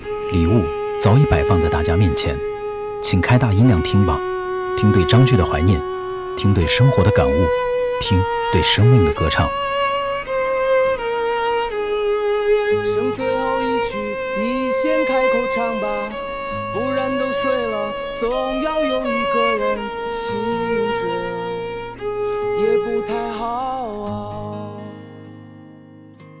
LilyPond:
\new Staff \with { instrumentName = "violin" } { \time 4/4 \tempo 4 = 82 gis'1~ | gis'4 fis'2.~ | fis'4 b'2 ais'4 | gis'8 cis''4. c''4 ais'4 |
gis'2 ais'4 c''4~ | c''2 cis''2~ | cis''4 dis''4 cis''8. c''16 ais'4~ | ais'2 gis'2 | }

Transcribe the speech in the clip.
礼物早已摆放在大家面前，请开大音量听吧，听对张炬的怀念。听对生活的感悟，听对生命的歌唱。剩最后一曲，你先开口唱吧，不然都睡了，总要有一个人醒着，也不太好啊。